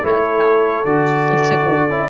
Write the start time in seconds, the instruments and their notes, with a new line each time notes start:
0.00 tuba A3, trombone E4, horn A4, trumpet C#5
0.84 tuba D3, trombone F#4, trumpet D5
1.68 tuba D4
1.89 tuba C#4, trombone E4